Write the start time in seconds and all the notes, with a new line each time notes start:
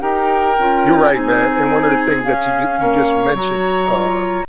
0.00 D#4 G4 A#4 G5
0.58 C#4 F4
1.11 C4 D#4 G#4 G#5
2.22 C#4 F5
2.79 A#3 C#5
3.33 F#3 F#4 A#5
3.92 F4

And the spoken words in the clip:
You're right, man. And one of the things that you you just mentioned, uh,